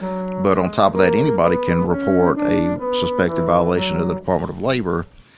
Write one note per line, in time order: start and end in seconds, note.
0.00 0.47 F#3
0.47 0.92 G#3
0.92 1.39 A#3
1.40 1.87 B3
1.89 2.35 C#4
2.35 2.78 D4
2.78 3.25 B3
3.26 3.72 E3
3.75 4.22 F#3